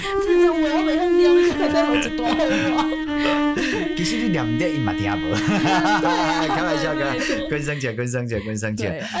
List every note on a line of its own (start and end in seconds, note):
0.02 0.27 G4
0.27 0.52 F4
0.52 1.00 D#4
1.00 1.51 F4
1.54 2.05 D4
2.06 3.07 D#4
3.07 3.56 D4
3.56 7.66 D#4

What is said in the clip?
这这话我每趟聊，你可以在楼子多好哇。其实你念的伊嘛听无， 开玩笑，跟跟生姐，跟生姐，跟生姐。